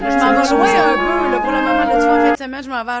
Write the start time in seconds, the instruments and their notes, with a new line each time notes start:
0.00 clarinet C#4, bassoon C#4, oboe G#4, flute F5
0.24 bassoon C4
0.45 bassoon A#3, oboe C#5, flute G5
0.72 clarinet D#4
0.95 bassoon G#3, clarinet F4, flute G#5
1.41 clarinet D#4, oboe C5
1.65 flute F5
1.86 bassoon A#3, clarinet D4, oboe A#4
2.14 oboe G#4